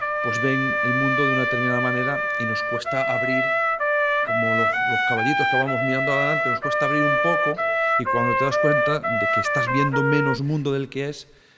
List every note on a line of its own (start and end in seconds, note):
0.00 2.83 D5
2.84 3.79 E5
3.79 4.26 D5
4.26 4.72 E5
4.72 5.17 F#5
5.17 5.64 G5
5.66 6.61 E5
6.61 7.56 D5
7.57 8.04 E5
8.05 8.50 C5
8.50 8.97 D5
9.02 9.43 E5
9.43 9.67 D5
9.67 9.90 C5
9.92 10.39 A#4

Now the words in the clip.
pues ven el mundo de una determinada manera y nos cuesta abrir como los, los, caballitos que vamos mirando adelante, nos cuesta abrir un poco y cuando te das cuenta de que estás viendo menos mundo del que es,